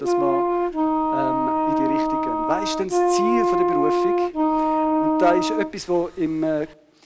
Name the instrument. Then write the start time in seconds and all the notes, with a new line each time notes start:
saxophone
0.00 F4
0.69 D#4
2.86 F4
4.30 D#4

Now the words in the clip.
dass wir ähm, in die Richtung gehen. Was ist denn das Ziel der Berufung? Und da ist etwas, wo im, äh,